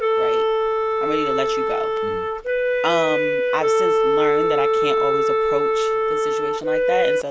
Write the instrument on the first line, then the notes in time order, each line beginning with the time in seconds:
clarinet
0.00 A4
2.44 B4
3.61 A4
6.62 B4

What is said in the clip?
Right? I'm ready to let you go. Um, I've since learned that I can't always approach the situation like that, and so